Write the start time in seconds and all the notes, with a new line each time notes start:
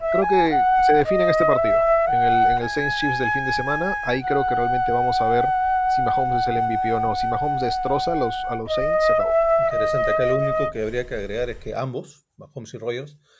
0.00 E5
0.21 G#5
0.50 F#5
1.04 D#5
1.55 E5
2.06 F#5
2.60 G#5
4.17 F#5
8.67 D#5
9.19 E5
9.70 D#5